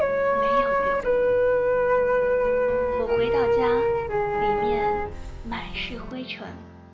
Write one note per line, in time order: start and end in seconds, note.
0.00 1.02 C#5
1.04 3.06 B4
3.06 4.08 A#4
4.08 5.10 G#4